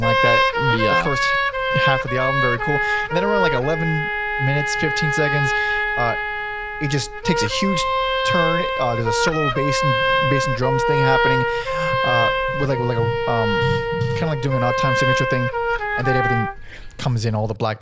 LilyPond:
\new Staff \with { instrumentName = "oboe" } { \time 4/4 \tempo 4 = 116 c''4 ais'8 c''8 cis''4 c''4 | cis''4 gis'4 ais'4 gis'4~ | gis'1~ | gis'2 ais'8 c''4.~ |
c''4. ais'8 dis''8 c''4.~ | c''8 ais'2 c''4.~ | c''8 ais'2.~ ais'8 | c''2 ais'8 gis'8 g'4 | }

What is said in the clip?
like that in the, the Yeah. first half of the album. Very cool. And then around like 11 minutes, 15 seconds, uh, it just takes a huge turn. Uh, there's a solo bass and bass and drums thing happening, uh, with like with like a um, kind of like doing an odd time signature thing, and then everything comes in. All the black